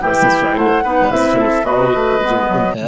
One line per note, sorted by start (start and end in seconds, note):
0.00 0.55 E3
0.00 0.83 E4
0.00 0.56 G4
0.00 0.57 G5
0.55 0.82 A3
0.55 0.83 C5
0.55 1.11 F#5
0.83 1.11 B3
0.83 1.10 D#4
0.83 1.38 B4
1.10 1.64 C4
1.10 1.64 E4
1.10 1.65 E5
1.39 1.65 A4
1.64 1.91 B3
1.64 2.19 F#4
1.64 2.74 B4
1.64 2.74 D#5
1.94 2.20 A3
2.20 2.48 G#3
2.20 2.74 B3
2.48 2.74 F#3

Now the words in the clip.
was ist das für eine, ja. was ist das für eine Frau, so, und ja.